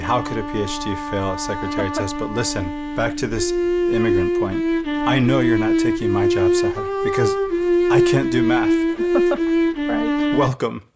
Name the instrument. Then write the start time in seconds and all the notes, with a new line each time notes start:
viola
0.00 D4
3.36 F4
4.51 E4
4.84 D4
5.25 E4
5.99 F4
6.75 G4
7.50 F4
8.21 E4
8.97 F4
9.37 E4
9.75 D4